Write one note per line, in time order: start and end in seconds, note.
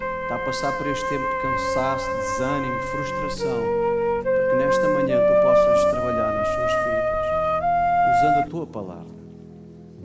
0.00 3.36 C5
3.38 4.23 A#4
4.24 5.08 C5
5.08 5.92 D5
5.92 7.60 D#5
7.60 8.45 F5